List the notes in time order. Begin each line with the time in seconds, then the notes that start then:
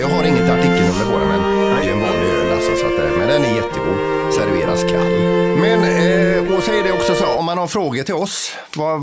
0.00 F3 C4 A4 F5
0.91 G3 G4 A#4 D#5
1.84 A3 F4 C5
2.77 A#3 D5
3.23 A#4
3.70 D#3 G4 C5
4.60 F3 F4 A4
6.46 A#3 A#4 D5